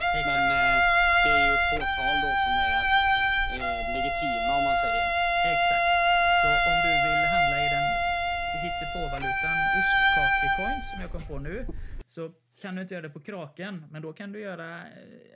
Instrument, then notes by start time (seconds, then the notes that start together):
violin
0.00 F5
1.80 G5
3.60 F5
9.20 G5